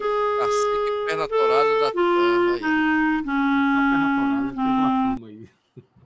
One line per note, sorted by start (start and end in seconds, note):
0.00 1.28 G#4
1.29 1.94 A4
1.94 2.58 F4
2.59 3.23 D#4
3.24 4.53 C#4
4.54 5.17 C4